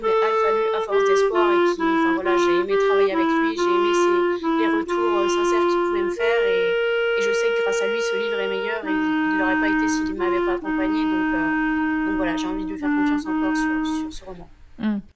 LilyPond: \new Staff \with { instrumentName = "clarinet" } { \time 4/4 \tempo 4 = 136 a'2 g'4 f'4 | e'4 f'4 g'4 e'4 | f'2 e'4 f'4~ | f'2 ais'2~ |
ais'1 | dis'2. f'4 | dis'1~ | dis'4 d'4 dis'2 | }